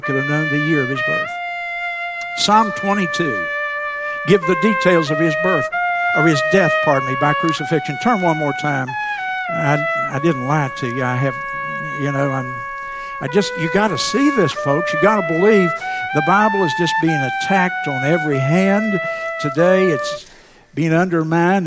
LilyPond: \new Staff \with { instrumentName = "trumpet" } { \time 4/4 \tempo 4 = 95 d''4. dis''8 f''2 | d''2. c''4 | dis''4 f''4 dis''4 cis''4 | fis''2 gis''8 fis''8 e''4 |
cis''1~ | cis''4 b'4 cis''4 d''4 | e''4 fis''8 g''8 a''4 g''4 | fis''4 e''2 d''4 | }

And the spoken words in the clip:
could have known the year of his birth. Psalm 22 give the details of his birth, or his death, pardon me, by crucifixion. Turn one more time. I, I didn't lie to you. I have, you know, I'm I just, you got to see this, folks. You got to believe the Bible is just being attacked on every hand today. It's being undermined